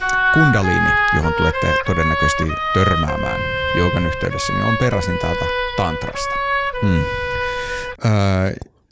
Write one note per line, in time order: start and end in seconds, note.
0.00 0.61 F#4
0.62 1.22 G#4
1.22 1.53 A#4
1.53 1.83 C5
1.84 2.45 C#5
2.48 3.07 D#5
3.07 4.29 C5
4.29 4.90 C#5
4.90 6.12 B4
6.13 6.73 C#5
6.73 7.95 B4